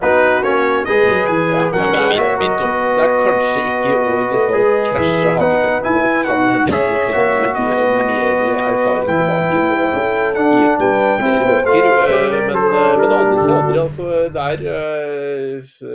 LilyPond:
<<
  \new Staff \with { instrumentName = "trumpet" } { \time 4/4 \tempo 4 = 139 b'4 cis''4 dis''4 gis''4 | fis''4 e''8 dis''2~ dis''8~ | dis''2.~ dis''8 e''8~ | e''8 fis''4 gis''4 fis''4 e''8~ |
e''4. dis''2~ dis''8~ | dis''4 g''2. | fis''4 g''2 f''4 | e''8 d''8 c''4 ais'4 a'4 | }
  \new Staff \with { instrumentName = "horn" } { \time 4/4 fis'2 b'2 | ais'8 b'8 cis''8 ais'8 b'2~ | b'1~ | b'2.~ b'8 cis''8~ |
cis''4. b'2~ b'8~ | b'2. a'4~ | a'4 b'4 c''2~ | c''8 ais'8 a'4. g'4 fis'8 | }
  \new Staff \with { instrumentName = "trombone" } { \time 4/4 dis'4 cis'4 gis'2 | cis'4 fis'2.~ | fis'2~ fis'8 gis'4.~ | gis'8 dis'4 e'4 fis'4 gis'8~ |
gis'8 fis'2.~ fis'8~ | fis'4 e'2. | d'2 e'4 f'4 | g'4 a'8 d'2~ d'8 | }
  \new Staff \with { instrumentName = "tuba" } { \time 4/4 b4 ais4 gis8 fis8 e4 | fis8 gis8 ais8 fis8 b2~ | b2 a8 gis4 e8~ | e8 b4 e'4 dis'4 cis'8~ |
cis'8 ais4 b2~ b8~ | b4 e4 e'4 cis'4 | d'4 g4 c'8 b8 a4 | g4 fis4 g4 d4 | }
>>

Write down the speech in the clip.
allikevel. Mm. Ja, Ja, det, min, er, min, mindre det er kanskje ikke i år vi skal krasje hagefestene. Det kan hende at vi trenger eh, mer erfaring på baken og gi ut noen flere bøker. eh, Men, eh, men aldri si aldri. Altså, det, er,